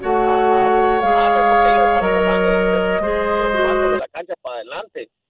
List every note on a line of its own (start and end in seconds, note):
0.00 1.02 A3
0.00 1.00 F#4
0.00 3.02 C#5
0.00 1.01 F#5
1.01 2.00 G#3
1.01 2.00 G#4
1.01 2.00 F5
2.00 2.99 F#3
2.00 3.00 A#4
2.00 3.99 D#5
2.99 3.99 G#3
2.99 3.52 G#4
2.99 3.99 C5
3.53 3.99 F#4